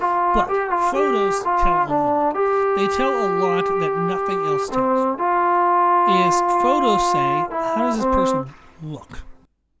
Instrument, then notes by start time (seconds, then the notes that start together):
trombone
0.00 F4
0.48 G4
0.70 F4
0.94 G4
1.44 F4
1.88 D4
2.34 G4
4.71 C4
5.18 F4
7.50 E4
7.98 C4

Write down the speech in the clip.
But photos tell a lot. They tell a lot that nothing else tells is photos say, how does this person look?